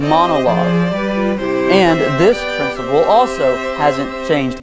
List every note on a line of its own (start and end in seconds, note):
0.00 0.43 C4
0.00 0.23 D#4
0.00 0.21 D5
0.00 0.47 D#5
0.23 0.46 G4
0.23 0.93 C5
0.46 0.92 F3
0.46 0.90 G#4
0.46 1.36 D5
0.90 1.38 G3
0.90 1.13 G4
0.90 1.40 B4
1.15 1.38 F4
1.36 1.84 C3
1.36 1.84 E4
1.36 1.84 G4
1.36 1.83 C5
1.84 2.30 C4
1.84 4.60 G4
1.84 2.30 C5
1.84 2.31 E5
2.30 2.76 B3
2.30 2.76 D5
2.30 2.75 G5
2.75 4.60 C4
2.75 4.60 C5
2.75 4.59 E5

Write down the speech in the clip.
monologue. And this principle also hasn't changed.